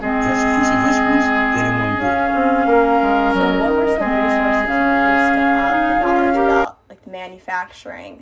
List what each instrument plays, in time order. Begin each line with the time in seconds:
0.00 bassoon G#3, clarinet C4, oboe G#4, flute D#5
1.96 bassoon C#4, clarinet C#4, flute F5
2.34 bassoon C4
2.65 bassoon A#3, oboe A#4
3.01 bassoon G#3
3.33 bassoon F#3, flute D#5
3.63 bassoon D#3
3.99 bassoon G#3, clarinet C4, oboe G#4
4.65 bassoon C#3, clarinet C#4, flute F5
5.68 clarinet D#4
5.98 bassoon C#4, clarinet F4
6.34 clarinet G4, oboe A#4